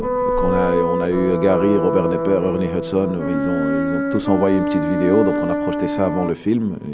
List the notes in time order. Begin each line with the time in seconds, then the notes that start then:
0.00 B3
1.10 E3
3.16 C#4
4.23 D4